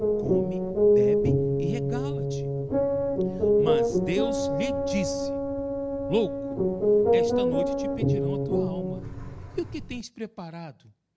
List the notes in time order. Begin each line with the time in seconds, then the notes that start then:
0.00 G#3
0.27 F#3
0.75 G#3
1.24 C#3
2.71 C#4
3.16 F#3
3.39 G#3
3.66 A#3
3.93 F#3
4.15 C#4
6.58 F#3
6.80 G#3
7.05 A#3
7.29 B3
7.51 C#4
8.01 C#3
8.50 F#3